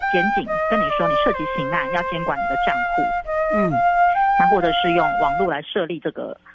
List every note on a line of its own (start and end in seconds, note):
0.00 0.43 G5
0.46 0.89 D#5
0.89 1.33 D5
1.33 2.33 C5
2.34 3.24 F5
3.24 3.69 D#5
3.70 4.14 F5
4.14 4.59 G5
4.59 5.49 F5